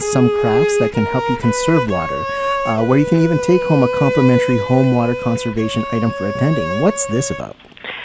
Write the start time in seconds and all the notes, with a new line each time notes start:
0.00 G#4
0.93 A#4
1.41 B4
1.89 C#5
2.77 B4
5.57 C#5